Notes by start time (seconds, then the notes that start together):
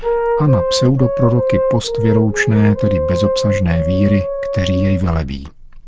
0.02 A#4
0.46 C5
0.96 C#5
1.35 C5
1.83 A#4
2.30 G#4
2.52 A#4
2.74 C5
3.67 C#5